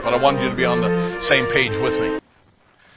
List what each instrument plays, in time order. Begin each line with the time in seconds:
0.00 cello A3 C4, viola C5, oboe F5
0.25 cello G3, viola A#4, oboe D#5
0.55 cello F3 F4, viola A4, oboe D5
0.82 oboe D#5
1.10 cello A#3, viola A#4, oboe D5
1.64 cello C4 D#4, viola A4, oboe C5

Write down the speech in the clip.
But I wanted you to be on the same page with me.